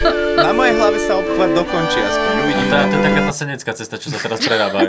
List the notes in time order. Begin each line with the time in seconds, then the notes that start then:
0.00 D4 F4 A4 D5
1.25 C4 E4
1.65 B3 D4 D5 G5
2.06 A3
2.47 G3 B4
2.90 F5